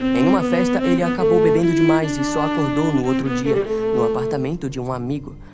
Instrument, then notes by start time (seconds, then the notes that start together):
viola
0.00 C4
0.38 B3
0.79 C4
1.01 B3
1.19 A3
1.63 E4
2.01 D4
3.04 C4
3.26 B3
3.45 A3
3.53 G3
3.65 A3